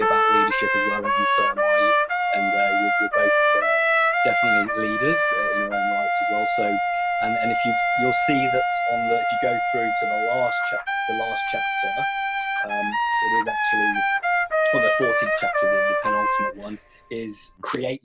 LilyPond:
\new Staff \with { instrumentName = "trumpet" } { \time 4/4 \tempo 4 = 116 a'4 c''4 cis''4 d''4 | f''2 d''4 e''4 | f''4 d''2 f''4~ | f''1~ |
f''1~ | f''4 g''2.~ | g''8 gis''8 ais''4 gis''4 g''8 f''8 | dis''4 d''8 dis''16 f''16 d''4 c''4 | }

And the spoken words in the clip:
about leadership as well, and, so am I. And uh, we're, both uh, definitely leaders uh, in our own rights as well. So, and and if you you'll see that on the if you go through to the last chap the last chapter, um, it is actually or the 14th chapter, the, the penultimate one, is create